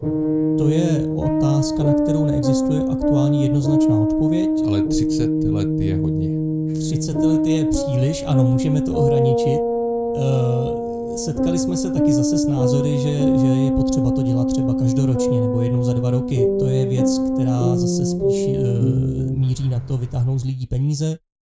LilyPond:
\new Staff \with { instrumentName = "tuba" } { \time 4/4 \tempo 4 = 99 dis2 dis'4 d'4 | c'4 d'4 dis'2 | dis2.~ dis8. dis'16~ | dis'8. cis'4 c'4 ais4~ ais16~ |
ais2~ ais8. c'4 d'16~ | d'8. b4 c'2~ c'16~ | c'4 b2 g4 | c'4 f4 g4 c4 | }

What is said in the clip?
To je otázka, na kterou neexistuje aktuálně jednoznačná odpověď. Ale 30 let je hodně. 30 let je příliš, ano, můžeme to ohraničit. Eh, setkali jsme se taky zase s názory, že, že je potřeba to dělat třeba každoročně nebo jednou za dva roky. To je věc, která zase spíš uh, míří na to vytáhnout z lidí peníze.